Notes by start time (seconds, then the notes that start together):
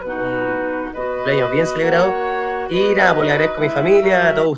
0.00 B2 B4
0.06 D#4 F#4
0.93 B3 F#4 B4 D#5
1.80 A#3 C#5 F#5
2.69 B3 B4 D#5
3.12 D#4
3.58 G#3 E4 E5
4.00 F#3 F#4 A#4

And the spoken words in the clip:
un, cumpleaños bien celebrado. Y nada, pues le agradezco a mi familia, a todos